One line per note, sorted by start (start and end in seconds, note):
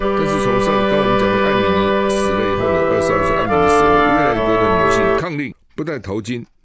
0.00 2.59 G3
0.00 3.48 G4
0.00 3.02 B4
0.00 2.59 D5
2.59 3.46 E3
2.59 3.45 E5
3.08 3.48 C#5
3.46 4.34 D3
3.46 4.78 A4
3.46 4.35 D5
3.46 4.33 F5
4.33 5.21 A2
4.33 5.21 C#5
4.33 5.20 E5
4.79 5.21 G4